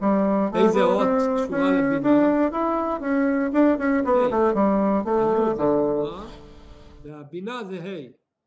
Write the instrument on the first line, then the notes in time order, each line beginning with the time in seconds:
bassoon
0.00 G3
0.51 A3
0.72 B3
0.96 C4
1.50 C#4
2.02 D4
2.51 E4
3.00 C#4
3.53 D4
3.78 C#4
4.04 B3
4.30 A3
4.54 G3
5.04 A3
5.57 D3